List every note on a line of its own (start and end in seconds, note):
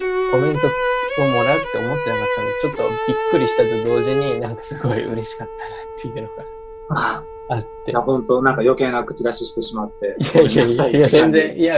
0.00 0.54 F#4
0.54 1.09 B4
1.09 1.63 C#5
1.63 2.73 B4
2.76 3.86 A4
3.88 4.39 G#4
4.39 11.00 A4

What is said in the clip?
コメントをもらうって思ってなかったんで、ちょっとびっくりしたと同時になんかすごい嬉しかったなっていうのが。あ あって。いや、本当なんか余計な口出ししてしまって。いやいやいやいや、全然、いや。